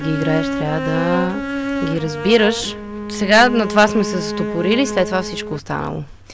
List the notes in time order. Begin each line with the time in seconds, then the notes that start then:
0.00 C#4
0.66 C4
1.30 C#4
1.96 A#3
2.64 G#3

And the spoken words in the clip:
ги играеш, трябва да ги разбираш. Сега на това сме се застопорили, след това всичко останало.